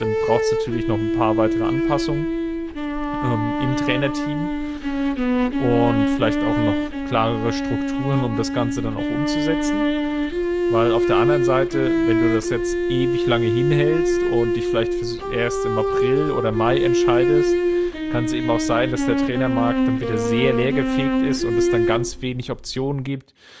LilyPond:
\new Staff \with { instrumentName = "viola" } { \time 4/4 \tempo 4 = 87 a'4 e'2. | d'2. cis'8 b8 | cis'4 d'4 cis'2~ | cis'4 d'2 f'4~ |
f'4 e'4 f'2~ | f'2 g'2 | f'2 dis'4. cis'8 | c'4 ais4 c'4 f'4 | }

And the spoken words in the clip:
dann braucht es natürlich noch ein paar weitere Anpassungen ähm, im Trainerteam und vielleicht auch noch klarere Strukturen, um das Ganze dann auch umzusetzen. Weil auf der anderen Seite, wenn du das jetzt ewig lange hinhältst und dich vielleicht erst im April oder Mai entscheidest, kann es eben auch sein, dass der Trainermarkt dann wieder sehr leergefegt ist und es dann ganz wenig Optionen gibt.